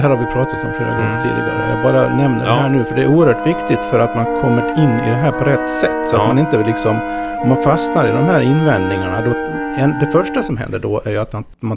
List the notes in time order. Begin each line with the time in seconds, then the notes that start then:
0.00 D#4 A#4 G5
2.07 D#3
3.17 G#3 B4 F5
4.20 A#3 D4 A#4
4.75 B3 G#4
5.28 D#4 F#4 D#5
5.78 A#3
6.32 G#3 B4 F5
7.36 A#3 D4 A#4
8.40 D#3 D#4 G5
9.48 D4